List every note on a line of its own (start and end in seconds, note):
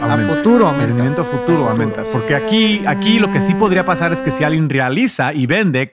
0.00 0.45 D4
0.45 0.88 C#4
0.88 1.79 B3
1.79 2.70 A3
2.74 3.65 G3
3.67 4.57 C4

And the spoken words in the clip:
Aumenta. A futuro aumenta. El rendimiento a futuro, aumenta. Porque aquí, aquí lo que sí podría pasar es que si alguien realiza y vende